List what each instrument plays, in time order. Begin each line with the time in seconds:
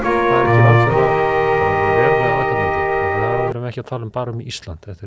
0.00 double bass A#3, saxophone F4, flute A#4, trumpet C#5
0.46 double bass A#2, trumpet D5
0.89 double bass D#3, saxophone G4, trumpet D#5